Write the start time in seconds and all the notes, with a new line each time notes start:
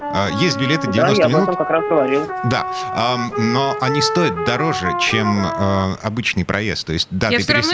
0.00 D4
0.27 C#4
1.32 F#4
1.77 G#4
2.28 F#4
3.31 G#4
3.83 A4
4.35 G#4
4.57 F#4
4.83 F4
5.10 G4
5.23 F4
5.36 E4